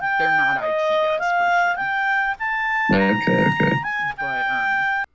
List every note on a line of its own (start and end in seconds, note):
0.00 0.59 G5
0.59 1.19 D#5
1.19 1.75 F5
1.75 2.35 G5
2.39 2.97 A5
2.97 3.83 A#5
3.83 4.13 G#5
4.17 5.04 G5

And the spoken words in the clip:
they're not IT guys for sure. okay, okay. But um